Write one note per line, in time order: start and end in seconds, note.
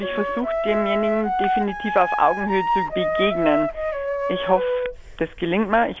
0.00 0.41 C#5
0.42 1.22 E5
1.22 1.63 F#5
1.66 2.47 G#5
2.47 2.88 A#5
2.89 3.30 D#5
3.30 3.71 E5
3.74 3.92 D#5
3.92 4.54 C#5
4.54 4.95 B4